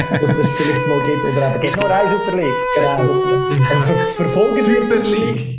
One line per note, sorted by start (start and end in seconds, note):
0.00 1.76 B4
1.78 2.37 A#4
2.41 2.97 B4
2.97 3.56 F#4
3.58 3.85 B4
3.85 4.14 A4
4.14 5.33 G#4